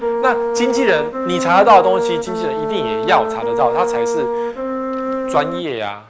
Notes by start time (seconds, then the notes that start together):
0.00 A#3
1.12 C4
1.67 A#3
2.25 A3
3.40 A#3
4.55 C4